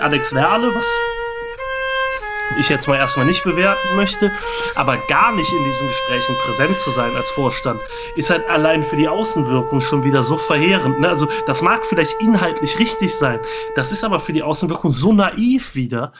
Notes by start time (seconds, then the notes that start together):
0.00 A4
0.31 A#4
1.58 C5
2.20 G#4
2.83 C#5
3.48 C5
4.11 G#4
4.42 A#4
4.74 C5
7.89 A#4
8.19 A4